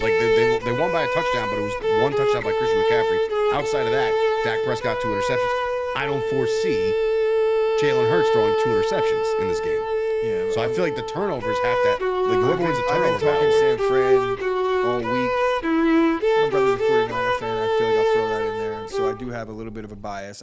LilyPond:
\new Staff \with { instrumentName = "violin" } { \time 4/4 \tempo 4 = 100 a'4 b'2 a'8 gis'8 | a'4. gis'8 a'2 | b'2 a'2~ | a'1~ |
a'2. b'4 | fis'4 b'4 a'4 g'4 | fis'4 b'4 e'4 a'8 g'8 | a'8 b'8 a'2~ a'8 g'8 | }